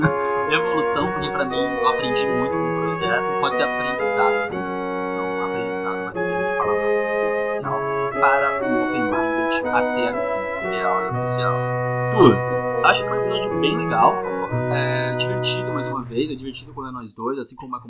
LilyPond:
<<
  \new Staff \with { instrumentName = "trumpet" } { \time 4/4 \tempo 4 = 120 cis''2. dis''4~ | dis''4 cis''2 dis''4 | f''4 fis''2.~ | fis''16 gis''4 dis''2 cis''8.~ |
cis''16 e''4 fis''4 gis''4 fis''8.~ | fis''16 e''2 dis''4.~ dis''16~ | dis''2. cis''4~ | cis''8 b'2.~ b'8 | }
  \new Staff \with { instrumentName = "horn" } { \time 4/4 gis'4 ais'2 b'4~ | b'2 ais'4 b'4~ | b'4 ais'2.~ | ais'16 cis''4 c''2 gis'8.~ |
gis'16 cis''4. b'2~ b'16~ | b'4~ b'16 ais'4 b'4.~ b'16~ | b'2.~ b'8 ais'16 gis'16 | ais'4 fis'2. | }
  \new Staff \with { instrumentName = "trombone" } { \time 4/4 f'2 fis'2 | gis'2 fis'2 | gis'4 cis'2.~ | cis'16 gis'2. e'8.~ |
e'16 gis'4 fis'4 e'4 dis'8.~ | dis'16 e'4 fis'2~ fis'8.~ | fis'2 gis'2 | fis'8 cis'8 dis'2. | }
  \new Staff \with { instrumentName = "tuba" } { \time 4/4 cis'4 ais4 fis4 b8 ais8 | gis8 fis8 e4 fis4 b4 | gis4 fis2.~ | fis16 f8 fis8 gis2 cis8.~ |
cis16 cis'4 dis'4 e'4 b8.~ | b16 cis'4 fis4 b,4.~ b,16~ | b,4 b8 ais8 gis8 fis8 e4 | fis4 b,2. | }
>>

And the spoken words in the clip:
Evolução, porque pra mim eu aprendi muito com o projeto, pode ser aprendizado também. Então, aprendizado vai ser a minha palavra oficial para o Open Minded até aqui. Real e oficial. Tur, acho que foi um episódio bem legal, Porra. é divertido mais uma vez, é divertido quando é nós dois, assim como é com,